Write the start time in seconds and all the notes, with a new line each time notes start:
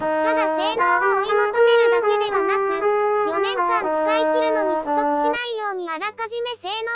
0.00 D#4
0.78 F4
1.01 G4
1.28 G#4
1.54 A#4
2.02 G#4
2.31 G4
2.80 G#4
3.32 G4
3.56 F4
3.83 D#4
4.85 D4